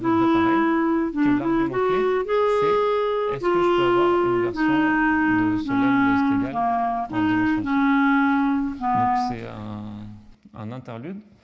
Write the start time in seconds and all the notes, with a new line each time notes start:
0.00 E4
1.12 D4
1.40 E4
1.70 F#4
2.25 G#4
3.40 F4
4.52 D#4
5.64 C#4
6.50 A#3
7.10 D#4
7.62 C#4
8.78 B3